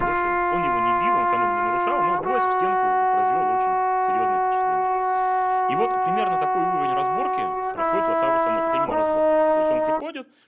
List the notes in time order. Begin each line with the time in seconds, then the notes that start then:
0.00 F4
2.24 F#4
7.76 E4
8.90 D#4